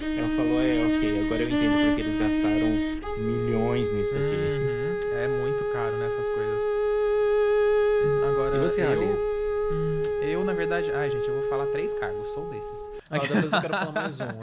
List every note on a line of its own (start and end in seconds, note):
0.00 1.50 D#4
1.50 2.00 D4
2.00 3.00 D#4
3.02 13.00 G#4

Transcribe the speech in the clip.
Aí eu falo, é, ok, agora eu entendo porque eles gastaram milhões nisso aqui. Uhum. É muito caro nessas coisas. Agora, E você, eu... Ali? Hum, eu, na verdade... Ai, gente, eu vou falar três cargos. Sou desses. Ah, depois eu quero falar mais um.